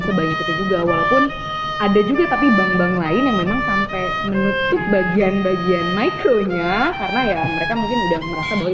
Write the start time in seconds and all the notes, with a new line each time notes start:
0.00 D#5
0.86 D5
1.28 D#5
2.13 D5
3.04 D#5
3.46 D5
3.87 D#5
4.33 C5
4.75 G#4
5.19 D#5
6.49 F5
6.92 G5
7.35 G#5
7.75 A#5
8.21 C6